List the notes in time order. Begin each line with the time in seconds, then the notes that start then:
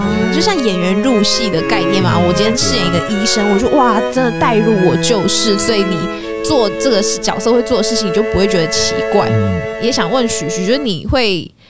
0.00 F#3 A4 C#5 F#5
0.52 G#3 G#4 D#5
1.03 C5
1.31 F#4
1.53 C#3 E4 G#4 C#5
2.03 G#3 G#4 C5 D#5
2.55 C#4 C#5 E5
3.08 A#3 F#4 F#5
3.62 B3 B4 D#5
4.14 E3 E4 G#5
5.16 G#3 E5
6.20 A3 A4 C#5
7.23 A4 C#5 E5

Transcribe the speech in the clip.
哦，就像演员入戏的概念嘛。嗯我今天饰演一个医生，我就哇，真的带入我就是，所以你做这个事角色会做的事情，你就不会觉得奇怪。嗯，也想问许许，就是你会